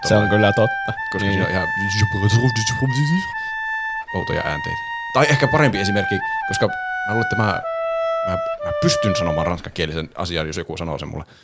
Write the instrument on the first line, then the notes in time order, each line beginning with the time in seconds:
clarinet
0.00 G5
0.95 A5
2.86 A#5
3.32 A5
4.07 A#5
5.23 A5
5.73 G5
6.20 A5
6.42 G5
6.66 F#5
7.61 E5
8.58 D5